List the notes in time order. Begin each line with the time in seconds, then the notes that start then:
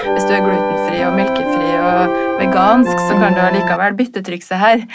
0.00 G3 D4 B4 G5
0.96 C4 E4 C5
1.43 D4 F4
1.90 E4 G4
2.37 C4 E4
2.83 F3 F4 A5
3.31 E4